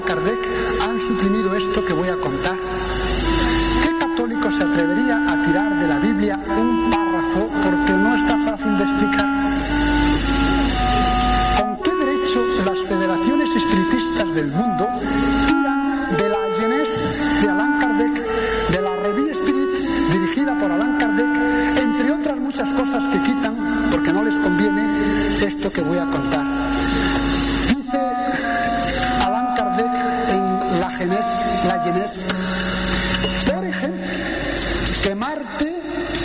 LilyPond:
\new Staff \with { instrumentName = "clarinet" } { \time 4/4 \tempo 4 = 56 fis'2. e'4 | d'2 e'4 d'4 | cis'4 d'8 cis'8 b4 fis'4 | e'4. b8 cis'4 a'4 |
d'4 a'8 gis'8 fis'8 e'8 d'4~ | d'4 cis'4 d'2 | cis'2 b8 ais8 b4~ | b4 ais4 fis2 | }